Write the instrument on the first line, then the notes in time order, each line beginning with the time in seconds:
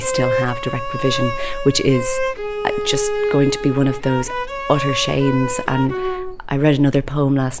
violin
0.00 C5
0.46 C#5
1.88 C5
2.36 G#4
4.02 A#4
4.26 B4
4.47 C#5
5.18 B4
5.66 A#4
5.89 F#4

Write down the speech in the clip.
still have direct provision, which is uh, just going to be one of those utter shames. And I read another poem last